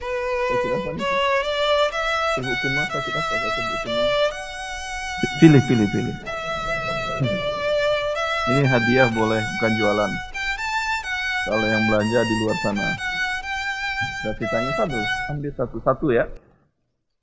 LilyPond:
\new Staff \with { instrumentName = "violin" } { \time 4/4 \tempo 4 = 125 b'2 cis''4 d''4 | e''4 fis''4 e''2 | d''4 fis''2.~ | fis''4 e''2 d''4~ |
d''4 e''4 g''4 fis''4~ | fis''4. g''8 a''4 fis''4 | g''4 ais''4 a''8 g''8 fis''4 | g''2 e''4 fis''4 | }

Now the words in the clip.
Sakit apa nih? Sebut kumah sakit apa? Kalau sebut kumah. Pilih, pilih, pilih. Ini hadiah boleh, bukan jualan. Kalau yang belanja di luar sana. Sudah vitamin satu, ambil satu-satu ya.